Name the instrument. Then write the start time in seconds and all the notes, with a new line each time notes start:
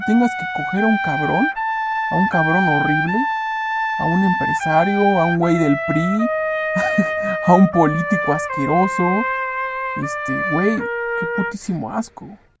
trumpet
0.00 F#5
0.77 G5
1.55 A5
2.32 G5
3.07 A5
4.60 G5
5.42 E5
6.19 D#5
7.72 D5
8.48 C5
10.02 D5
10.79 A#4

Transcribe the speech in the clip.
tengas que coger a un cabrón, a un cabrón horrible, a un empresario, a un güey del PRI, a un político asqueroso, este, güey, qué putísimo asco,